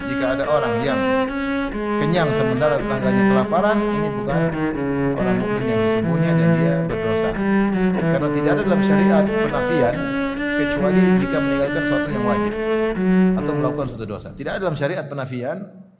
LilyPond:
\new Staff \with { instrumentName = "cello" } { \time 4/4 \tempo 4 = 139 cis'4 ais4 c'4 cis'4 | gis4 a4 ais8 gis8 g4 | gis2 e8 dis8 cis4 | fis8 gis8 a4 e2 |
a4 g4 fis8 e8 d4 | g4. a8 b4 cis'4 | d'4 fis4 cis'4 d'4 | gis4 a4 fis4 d4 | }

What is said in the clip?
Jika ada orang yang kenyang sementara tetangganya kelaparan, ini bukan orang mukmin yang sesungguhnya dan dia berdosa. Karena tidak ada dalam syariat penafian kecuali jika meninggalkan sesuatu yang wajib atau melakukan suatu dosa. Tidak ada dalam syariat penafian